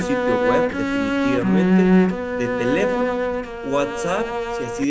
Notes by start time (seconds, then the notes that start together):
0.00 B3
0.72 C#4
1.42 F#3
2.09 B3
3.44 A#3